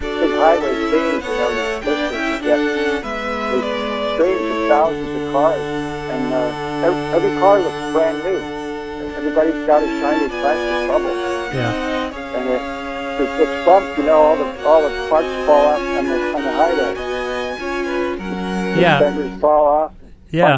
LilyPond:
<<
  \new Staff \with { instrumentName = "violin" } { \time 4/4 \tempo 4 = 99 d''4 e''4 fis''4 g''4 | fis''4 e''4 d''4 cis''4 | fis''1~ | fis''1 |
a''4 gis''4 fis''2 | f''1 | fis''4 gis''2 fis''4 | gis''2 fis''2 | }
  \new Staff \with { instrumentName = "violin" } { \time 4/4 a'4. b'8 cis''4 d''8 e''8 | a'4 b'2 a'4~ | a'1~ | a'1~ |
a'4 d''4 cis''4 dis''4 | cis''1~ | cis''4 dis''4 cis''8 b'8 ais'4 | dis''4 cis''8 b'8 ais'2 | }
  \new Staff \with { instrumentName = "viola" } { \time 4/4 fis'4 e'4 a'4 d'8 e'8 | d'8 cis'8 b2 e'4 | d'1~ | d'1 |
e'4 f'2 dis'4 | gis'1 | fis'2 f'4 fis'4~ | fis'4 f'4 cis'2 | }
  \new Staff \with { instrumentName = "cello" } { \time 4/4 d'4 cis'4 b8 a8 b8 cis'8 | d'4 gis2 a4 | d1~ | d2. d'4 |
cis'4 b4 ais4 c'4 | cis'2. c'4 | ais4 c'4 cis'8 d'8 dis'8 cis'8 | b4 cis'4 fis2 | }
>>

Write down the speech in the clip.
big highway scenes, you know, these vistas you get, these streams of thousands of cars. And uh, every, every car looks brand new. Everybody's got a shiny plastic bubble Yeah. and it, it gets bumped, you know, all the all the parts fall off on the on the highway. Yeah. fenders fall off, Yeah.